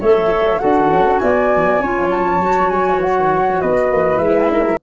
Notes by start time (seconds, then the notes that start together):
0.00 A3 A4 C#5 E5
0.58 D4 F#4 A4 F#5
0.90 C#4
1.18 B3 D5 G#5
1.80 C#4 F4 C#5
2.10 A5
2.40 F#3 F#4
2.69 G#5
3.02 F#5
3.60 B3 B4 D#5
3.91 A#3
4.18 G#3 E4 E5
4.52 A#4